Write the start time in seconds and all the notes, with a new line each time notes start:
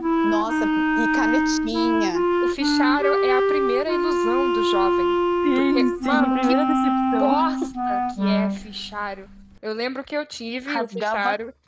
0.00 E4
0.45 D#4
1.71 E4
2.11 F4
2.57 D4
2.99 G4
3.86 F4
5.99 C4
7.71 B3
8.14 G3